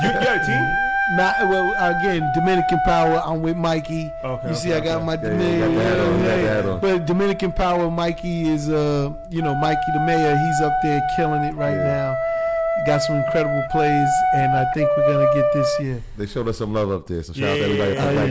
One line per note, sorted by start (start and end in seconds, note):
0.00 2.14 G5
2.18 3.21 F#5
3.21 9.37 E5
9.38 11.52 F#5
11.56 13.68 E5
13.68 14.75 F#5
14.78 15.85 D5